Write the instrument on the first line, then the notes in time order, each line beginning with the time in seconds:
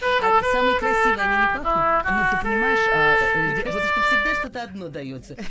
oboe
0.01 B4
0.21 A4
0.42 B4
0.81 A4
1.17 G4
1.63 E4
2.03 F#4
2.44 A4
3.65 D5